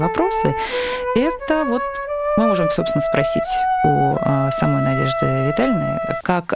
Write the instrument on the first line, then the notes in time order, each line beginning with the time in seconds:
flute
0.00 A4
0.69 B4
1.38 C#5
2.07 D5
2.77 E5
3.45 F#5
4.14 E5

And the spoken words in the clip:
вопросы, это вот мы можем, собственно, спросить у а, самой Надежды Витальевны, как